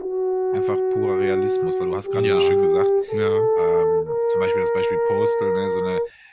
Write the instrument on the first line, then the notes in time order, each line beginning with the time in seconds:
horn
0.00 F#4
2.03 G4
3.07 A4
4.06 A#4